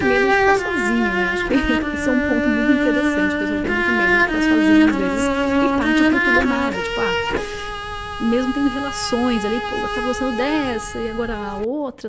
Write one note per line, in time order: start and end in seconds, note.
0.01 0.58 G4
0.58 1.49 F4
1.53 1.81 D#4
1.81 3.65 D4
3.67 4.28 F4
4.28 4.89 D#4
4.90 5.82 C#4
5.82 6.12 D#4
6.12 6.43 F4
6.43 6.72 C#4
6.72 7.33 A#4
7.36 11.64 G#4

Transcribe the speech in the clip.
medo de ficar sozinho, né? Acho que esse é um ponto muito interessante. O pessoal tem muito medo de ficar sozinho às vezes e parte pro tudo ou nada, tipo, ah, mesmo tendo relações ali, pô, eu tava gostando dessa e agora a outra